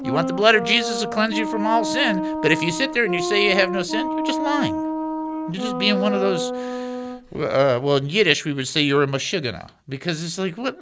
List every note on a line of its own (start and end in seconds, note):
0.00 0.42 C4
0.46 1.28 A#3
1.28 2.97 D#4
3.01 3.85 F4
3.85 5.53 D#4
5.53 7.22 B3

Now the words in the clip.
You want the blood of Jesus to cleanse you from all sin. But if you sit there and you say you have no sin, you're just lying. You're just being one of those. Uh, well, in Yiddish, we would say you're a mashugana because it's like, what?